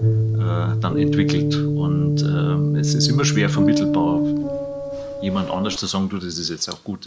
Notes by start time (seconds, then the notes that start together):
0.00 A2
0.91 D3
3.55 D4
4.41 C#4